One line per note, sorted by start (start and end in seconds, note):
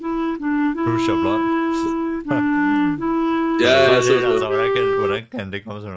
0.00 0.37 E4
0.38 0.74 D4
0.74 2.22 E4
2.24 2.98 D4
2.98 3.71 E4
3.71 4.45 F#4
4.46 5.18 G4